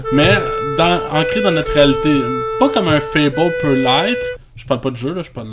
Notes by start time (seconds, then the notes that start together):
0.03 A4
1.12 B4
1.64 A4
3.31 B4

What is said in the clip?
Mais dans, ancré dans notre réalité, pas comme un Fable peut l'être, je parle pas de jeu, là, je parle de